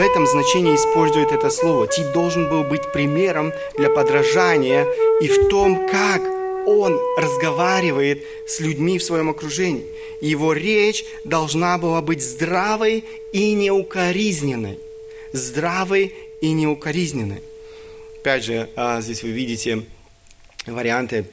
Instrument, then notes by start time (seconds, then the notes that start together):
saxophone
0.00 B4
0.62 A4
1.56 B4
1.86 C#5
3.74 A4
4.65 B4
4.95 A4
5.25 G4
5.58 F#4
6.81 B4
8.03 A4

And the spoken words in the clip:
этом значении использует это слово. Ти должен был быть примером для подражания и в том, как он разговаривает с людьми в своем окружении. Его речь должна была быть здравой и неукоризненной. Здравой и неукоризненной. Опять же, а, здесь вы видите варианты